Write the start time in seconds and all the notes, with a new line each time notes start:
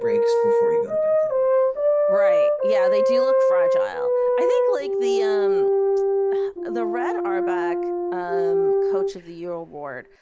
0.00 A#4
0.87 D#5
1.30 C5
1.75 D5
2.59 C5
3.92 B4
4.80 G4
6.56 F4
8.27 G4